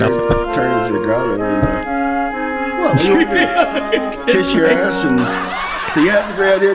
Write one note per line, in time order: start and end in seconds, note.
0.00 0.46 A#3
0.00 1.38 F4
0.00 0.46 A#4
0.00 0.43 D5
0.43 0.90 A3
0.43 0.93 C5
0.43 0.90 F5
0.90 1.36 A#3
0.90 1.38 A#4
0.90 1.36 C#5
1.36 1.85 C4
1.36 1.84 D#4
1.36 4.60 G#4
1.36 1.82 D#5
1.84 2.31 C#4
1.84 2.30 F5
2.30 3.24 C4
2.30 2.52 D#4
2.30 2.99 G#5
2.52 2.75 C#4
2.77 3.23 D#4
3.02 3.25 F#5
3.24 3.70 C#4
3.24 3.90 C#4
3.24 3.69 F5
3.69 4.12 G#3
3.69 4.15 D#5
3.90 4.13 C4
4.12 4.59 C#3
4.12 5.54 C#4
4.12 4.64 C#5
4.60 5.55 F#3
4.60 5.52 F#4
4.60 5.56 A#4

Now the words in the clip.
nothing. turn, turn it into the grotto and uh, what? What do you want to do? Kiss your ass and. So you have the great idea,